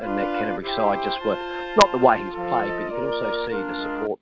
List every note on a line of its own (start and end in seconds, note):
0.00 0.61 D4
0.00 0.59 F4
0.00 0.59 B4
0.00 0.58 F5
0.60 1.19 E4
0.60 1.17 G4
0.60 2.32 C5
0.60 1.19 G5
1.19 2.34 F4
1.19 3.50 F4
1.19 2.34 A5
2.32 2.90 F3
2.32 2.90 A4
2.32 2.64 F5
2.65 2.89 D#5
2.89 3.76 A#3
2.89 3.50 A#4
2.89 3.47 D5
3.50 4.07 D4
3.50 4.07 F4
3.50 4.07 A#4
3.77 4.06 G#3